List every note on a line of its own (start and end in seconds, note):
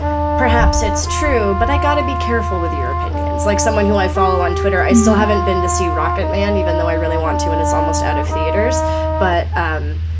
0.00 1.03 D4
1.04 3.11 F4
3.11 4.14 D4
4.15 5.18 G4
5.18 6.21 F4
6.21 7.24 D#4
7.24 8.27 D4
8.29 9.33 D#4